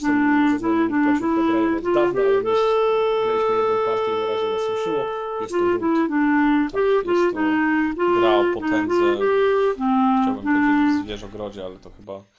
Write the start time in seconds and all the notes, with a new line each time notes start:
0.00 D4
0.59 E4
0.88 D4
1.19 E4
1.82 F4
2.12 G4
2.43 A4
5.50 F4
5.79 E4
6.08 D4
6.73 G4
7.04 F4
7.32 D#4
7.96 F4
8.58 D#4
8.86 F4
9.17 G4
9.75 C4
10.43 D4